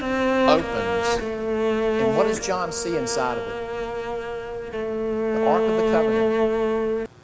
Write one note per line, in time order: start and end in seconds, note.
0.00 0.59 C4
0.59 1.18 A#3
1.19 2.36 A3
2.38 4.72 A#3
4.72 7.06 A3